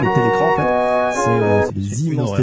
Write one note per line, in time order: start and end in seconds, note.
0.00 0.56 F#3
0.00 1.15 F#4
0.00 0.59 A#4
0.00 0.57 A#5
0.57 1.15 B3
0.57 1.14 D#5
0.57 1.68 G#5
1.14 1.42 C#4
1.14 1.40 F4
1.14 1.70 G#4
1.40 1.70 B3
1.40 1.68 D#4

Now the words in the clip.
Les téléécrans, en fait, c'est euh, c'est des immenses horreur.